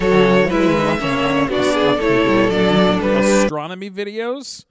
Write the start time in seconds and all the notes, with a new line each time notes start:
0.00 F#3 F#4 A4 C#5
0.48 G#3 E4 B4 E5
0.78 D#4
0.98 A#3 C#4 C#5
1.49 B3 D4 F#4 D5
1.73 G#4
1.96 A3 E4 A4 C#5
2.27 G3
2.49 F#3 D4 D5
3.00 G3 B4
3.25 G4